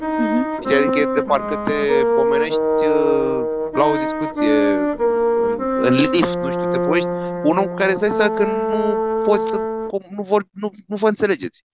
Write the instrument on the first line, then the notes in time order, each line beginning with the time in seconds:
bassoon
0.00 D#4
0.64 C4
1.26 G#3
1.87 A#3
2.47 D#3
3.72 D#4
4.35 D4
4.98 A#3
5.57 C4
6.18 F3
8.06 A3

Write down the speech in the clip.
Mhm. Știi, adică e de parcă te pomenești uh, la o discuție în, în lift, nu știu, te pomești cu un om cu care îți dai seama că nu poți să, com- nu, vor, nu, nu vă înțelegeți.